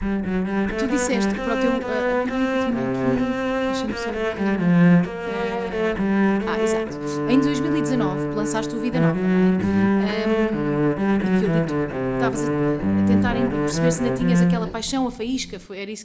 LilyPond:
\new Staff \with { instrumentName = "cello" } { \time 4/4 \tempo 4 = 131 g8 fis8 g8 a8 b8 g8 c'4 | b4 c'4 c4 c'4~ | c'8 ais8 a8 g8 f4 ais4~ | ais8 a8 g4 a4 d4~ |
d2.~ d8 e8 | fis4 g4 a4 d4 | g8 fis8 e8 d8 c4 d4 | g,4 c8 d8 e8 c8 f4 | }